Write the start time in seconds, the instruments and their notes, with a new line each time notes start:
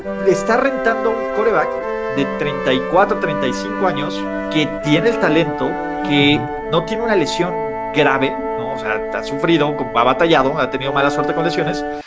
0.00 bassoon G3, cello G4, flute B4 D5
0.60 bassoon C4, flute C5 E5
1.52 bassoon B3
1.80 bassoon A3, cello A4
2.14 bassoon G3
2.42 bassoon F#3, flute D5
3.00 bassoon G3, cello D4, flute B4
4.22 flute E5
4.82 bassoon A3, cello C#4, flute A4
5.41 bassoon D3, cello D4, flute F#5
5.71 bassoon E3
6.01 bassoon F#3
6.31 bassoon D3
6.60 bassoon A3, cello C#4, flute E5
10.80 bassoon D3, cello D4, flute F#5